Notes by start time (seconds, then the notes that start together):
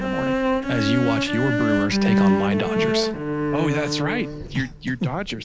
0.00 C4
0.63 C#4
1.26 D4
1.90 G3
2.50 A3
3.13 D3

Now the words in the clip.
the morning. As you watch your Brewers take on my Dodgers. Oh, that's right. Your your Dodgers.